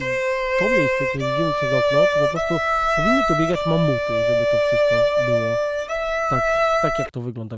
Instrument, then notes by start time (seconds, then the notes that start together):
violin
0.00 C5
1.20 D5
2.35 E5
3.53 D5
5.88 E5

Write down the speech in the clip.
to miejsce, które widzimy przez okno, to po prostu powinny to biegać mamuty, żeby to wszystko było tak, tak jak to wygląda.